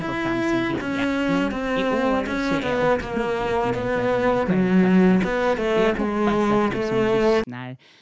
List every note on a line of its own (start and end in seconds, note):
0.00 0.74 E4
0.80 1.51 C#4
1.51 2.25 C4
2.26 2.62 C#4
2.62 2.99 B3
3.00 3.74 A#3
3.74 4.46 B3
4.46 5.21 F#3
5.24 5.57 B3
5.57 5.94 A3
5.97 6.71 G#3
6.73 7.44 A3